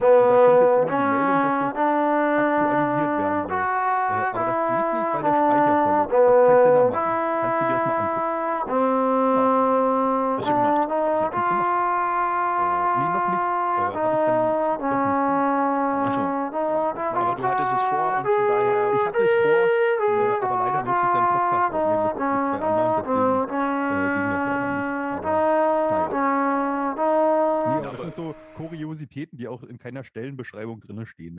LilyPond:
\new Staff \with { instrumentName = "trombone" } { \time 4/4 \tempo 4 = 69 b4 cis'4 d'2 | fis'4 e'4 d'4 b4 | e'2 c'2 | d'8 dis'8 f'2. |
dis'4 cis'2 dis'8 e'16 f'16 | fis'4 gis'4 ais'4 gis'8 fis'8 | f'4 dis'8 cis'8 dis'8 c'8 cis'4~ | cis'4 dis'4 cis'4 dis'4 | }